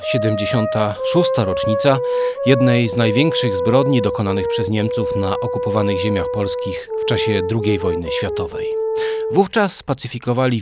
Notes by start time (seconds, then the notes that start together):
0.00 D#5
0.96 C5
1.40 C#5
1.90 B4
2.34 C#5
2.83 B4
4.24 A#4
4.76 B4
6.87 A4
7.55 G#4
7.79 A4
8.04 B4
8.25 G#4
8.50 A4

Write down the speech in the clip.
76. rocznica jednej z największych zbrodni dokonanych przez Niemców na okupowanych ziemiach polskich w czasie II wojny światowej. Wówczas pacyfikowali